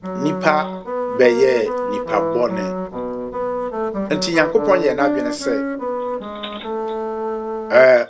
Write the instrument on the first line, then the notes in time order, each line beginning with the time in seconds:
bassoon
0.02 F#3
0.84 B3
1.21 A#3
1.65 B3
2.04 E3
2.48 F#3
2.91 B2
3.31 B3
3.70 A3
3.93 G3
4.09 F#3
4.31 E3
4.55 D3
4.96 D4
5.39 C#4
5.78 B3
6.19 G#3
6.62 A3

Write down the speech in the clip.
nipa bɛyɛ nipa bɔne. Nti nyankopɔn yɛ n'adwene sɛ ɛɛ